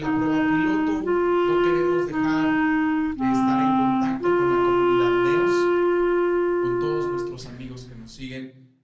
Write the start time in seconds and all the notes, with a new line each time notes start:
0.00 D#4
1.03 F4
2.09 D#4
3.15 C4
4.20 F4